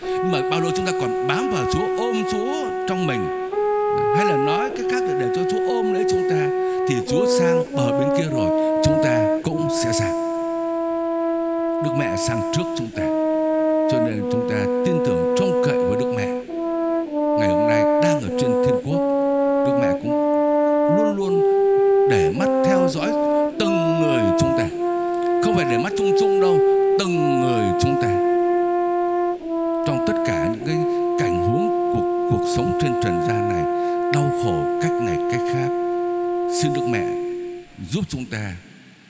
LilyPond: \new Staff \with { instrumentName = "horn" } { \time 4/4 \tempo 4 = 51 fis'2. gis'4 | fis'2 b8 cis'8 dis'4 | e'2. dis'4 | b2 e'8 d'4 b8 |
cis'4 d'4 g'4 c'8 d'8 | e'4 f'4 g'4 f'4~ | f'4 e'4 f'2~ | f'1 | }